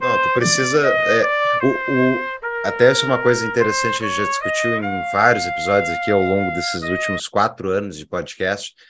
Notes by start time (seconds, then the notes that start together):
0.01 C5
0.39 D5
0.83 D#5
1.22 D5
1.60 C5
2.42 A#4
3.59 C5
4.01 C#5
4.41 D#5
4.82 F5
6.81 D#5